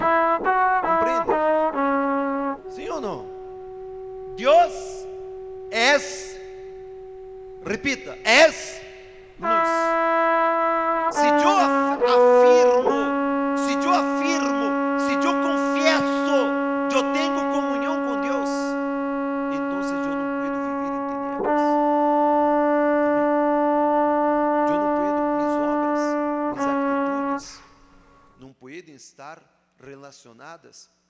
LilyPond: \new Staff \with { instrumentName = "trombone" } { \time 4/4 \tempo 4 = 70 e'8 fis'8 e'8 dis'8 cis'4 fis'4~ | fis'1~ | fis'2. e'4~ | e'4 d'8 cis'8 b4 cis'4~ |
cis'1~ | cis'1~ | cis'4 d'2.~ | d'2. cis'4 | }